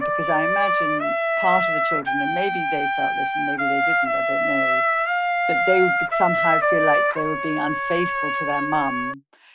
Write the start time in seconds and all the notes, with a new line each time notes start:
0.00 D5
0.99 E5
2.05 G5
3.58 F5
4.05 E5
5.06 F5
6.10 E5
6.61 D5
7.15 C#5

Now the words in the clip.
Because I imagine part of the children, and maybe they felt this and maybe they didn't, I don't know, that they would somehow feel like they were being unfaithful to their mum